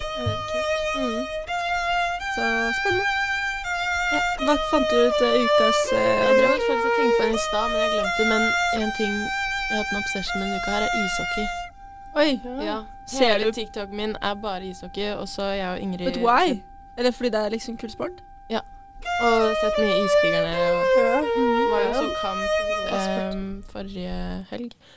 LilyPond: \new Staff \with { instrumentName = "violin" } { \time 4/4 \tempo 4 = 82 dis''2 f''4 g''4~ | g''4 f''4 dis''4 d''4 | c''4 ais'4 dis''4 f''4 | g''2 f''2 |
g''1~ | g''1~ | g''2 f''8 dis''8 d''4 | c''4 ais'4 dis''2 | }